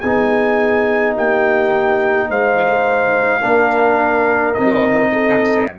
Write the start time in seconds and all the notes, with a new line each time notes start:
0.00 B3 D#4 G#4 G#5
1.15 A#3 G4 G5
2.29 G#3 C5 F5
3.40 A#3 D4 A#4
4.53 C4 D#4 D#5
5.12 A4